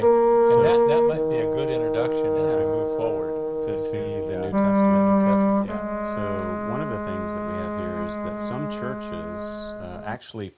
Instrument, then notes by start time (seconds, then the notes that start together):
bassoon
0.00 A#3
1.12 D#3
4.51 G3
5.67 G#3